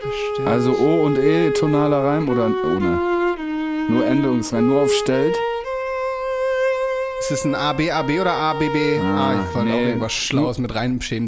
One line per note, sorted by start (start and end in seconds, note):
0.00 2.26 G#4
2.27 2.80 F#4
2.80 3.37 F4
3.37 4.50 D#4
4.53 5.10 G#4
5.10 5.64 A#4
5.64 7.89 C5
7.89 10.15 A#4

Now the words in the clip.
bestimmt. Also O und E, tonaler Reim oder ohne? Nur Endungsreim, nur auf stellt? Ist es ein AB, AB oder ABB? Ah, Ah, ich wollte auch nee. irgendwas Schlaues mit Reimschemen